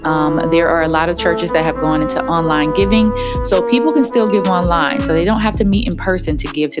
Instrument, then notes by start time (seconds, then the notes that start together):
bassoon
0.02 E3
1.16 A3
1.47 B3
1.74 C4
2.33 B3
3.50 A#3
4.09 B3
4.68 C#4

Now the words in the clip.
Um, there are a lot of churches that have gone into online giving, so people can still give online, so they don't have to meet in person to give to